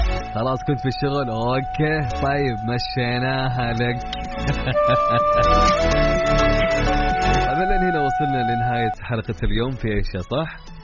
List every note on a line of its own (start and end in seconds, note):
0.00 4.72 F#5
4.72 5.75 D5
5.75 6.80 E5
6.84 8.94 F#5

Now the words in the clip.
خلاص كنت في الشغل. okay. طيب مشيناها لك. طيب هنا وصلنا لنهاية حلقة اليوم في إيش يا صح؟